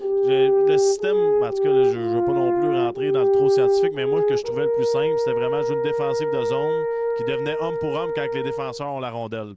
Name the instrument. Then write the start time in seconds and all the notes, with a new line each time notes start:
horn
0.00 G4
0.98 G#4
1.48 G4
1.94 F4
2.95 G4
3.93 G#4
4.44 A#4